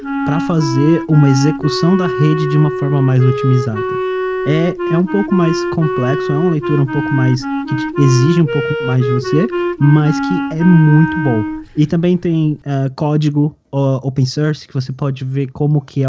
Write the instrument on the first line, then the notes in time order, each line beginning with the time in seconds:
clarinet
0.00 C#4
0.56 E4
1.07 C#4
1.59 F#4
3.16 G#4
3.72 F#4
4.75 F4
5.03 D#4
5.27 F4
5.77 F#4
6.60 F4
6.84 D#4
7.38 C#4
7.64 D#4
7.92 F4
8.44 A#4
8.98 G#4
9.21 F#4
9.48 F4
9.77 D#4
10.01 C#4
10.57 D#4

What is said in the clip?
para fazer uma execução da rede de uma forma mais otimizada é, é um pouco mais complexo, é uma leitura um pouco mais que exige um pouco mais de você, mas que é muito bom. E também tem uh, código uh, open source que você pode ver como que é